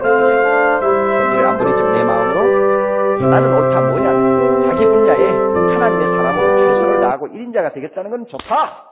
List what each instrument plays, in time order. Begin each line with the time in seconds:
0.00 tuba A3, trombone C4, horn C5, trumpet F5
0.43 trombone D4
0.80 tuba G3, trombone E4, trumpet E5
1.21 trombone C4
1.58 tuba F#3, trombone A4, trumpet D5
2.37 tuba G3, trombone G4, horn B4
3.19 tuba C3, horn C5, trumpet E5
3.95 trombone C4, tuba C4, horn G4
4.37 tuba B3
4.75 tuba A3, horn A4
5.14 tuba G3
5.53 tuba F3, trumpet D5
6.32 tuba G3, trombone B3, horn G4
6.75 horn F4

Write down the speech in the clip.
나 그 이야기했어요. 편지를 안 보냈지만 내 마음으로 하나는 옳다 뭐냐면 자기 분야에 하나님의 사람으로 최선을 다하고 1인자가 되겠다는 건 좋다.